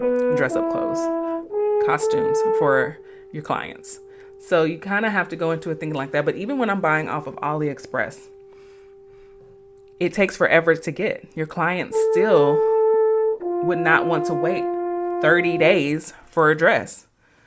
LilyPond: \new Staff \with { instrumentName = "horn" } { \time 4/4 \tempo 4 = 121 b4 e'2 gis'4 | a'2 g'2~ | g'1~ | g'1~ |
g'1~ | g'1 | a'2. f'4~ | f'1 | }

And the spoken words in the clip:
dress up clothes, costumes for your clients. So you kind of have to go into a thing like that. But even when I'm buying off of AliExpress, it takes forever to get. Your clients still would not want to wait 30 days for a dress.